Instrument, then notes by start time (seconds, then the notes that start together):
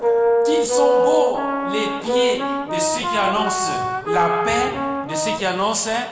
trombone
0.00 A#3
0.66 B3
1.36 C#4
2.06 B3
2.37 C#4
2.67 D#4
3.02 F4
3.36 F#4
4.05 G#4
4.73 C#4
5.07 D#4